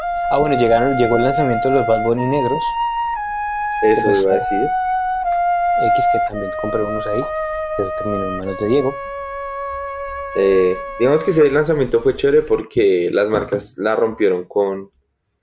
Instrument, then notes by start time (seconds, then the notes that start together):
flute
0.00 F5
2.16 A#5
3.15 G#5
4.26 F#5
5.23 F5
6.32 D#5
8.44 C#5